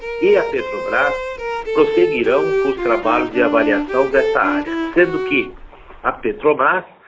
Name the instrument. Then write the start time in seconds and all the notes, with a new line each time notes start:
violin
0.00 A#4
0.57 C5
1.37 A#4
1.65 A4
2.23 G4
2.77 F4
3.03 D#4
3.33 D4
3.88 G4
4.12 A4
4.41 D4
4.66 E4
4.97 F#4